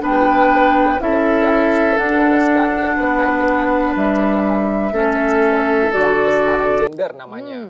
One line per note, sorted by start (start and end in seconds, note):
0.00 0.99 B3
0.00 0.98 D4
0.00 1.00 B4
0.00 1.01 G5
0.99 1.98 C#4
0.99 1.96 E4
0.99 2.96 A4
0.99 1.97 E5
1.96 4.91 D4
1.96 2.96 D4
1.96 3.94 F#5
2.96 3.95 B3
2.96 4.92 B4
3.95 4.91 G3
3.95 5.92 E5
4.91 5.90 A3
4.91 5.91 C#4
4.91 6.87 A4
5.92 6.87 D3
5.92 6.87 F#4
5.92 6.87 D5